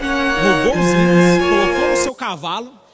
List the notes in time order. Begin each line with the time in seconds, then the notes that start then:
0.00 A#3 C#4 C#5 F#5
0.36 D#4
0.71 F3 F4 C5 G#5
1.39 A#3 C#5
1.73 C5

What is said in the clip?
roubou os ídolos, colocou no seu cavalo.